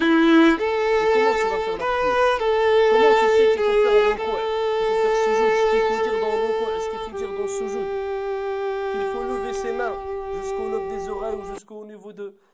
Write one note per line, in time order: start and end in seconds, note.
0.00 0.59 E4
0.59 1.77 A4
1.80 2.39 B4
2.39 3.57 A4
3.57 4.16 G#4
4.17 7.11 A4
7.11 11.57 G4